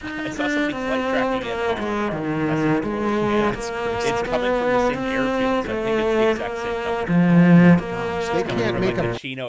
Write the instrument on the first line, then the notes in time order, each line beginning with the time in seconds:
cello
0.01 D#4
0.36 D4
0.72 C4
1.41 A#3
1.78 G#3
2.12 D#3
2.83 G#3
3.54 A#3
4.25 B3
4.93 C4
5.66 A3
6.36 A#3
7.08 F3
7.78 A#3
8.45 A#2